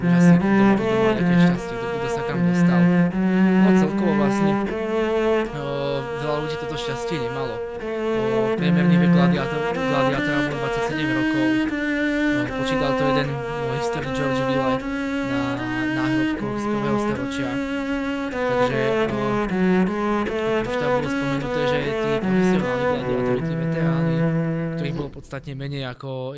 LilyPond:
\new Staff \with { instrumentName = "cello" } { \time 4/4 \tempo 4 = 77 f8 g8 a8 f8 ais4 f4 | fis4 g4 a4 ais4~ | ais2 a4 f4 | ais8 c'8 d'8 ais8 dis'4 d'4 |
c'4 ais4 c'4 cis'4 | dis'4 gis4 cis'4. b8 | a8 gis8 fis8 gis8 a8 b8 cis'8 b8 | a8 fis8 b8 b,8 e2 | }